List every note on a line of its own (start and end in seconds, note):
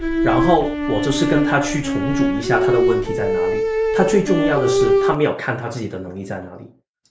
0.00 0.61 E4
0.61 1.82 D4
1.82 2.42 C#4
2.42 3.03 F#4
3.05 4.25 A4
4.25 4.53 D4
4.53 5.13 G4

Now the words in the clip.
然后我就是跟他去重组一下他的问题在哪里。他最重要的是他没有看他自己的能力在哪里。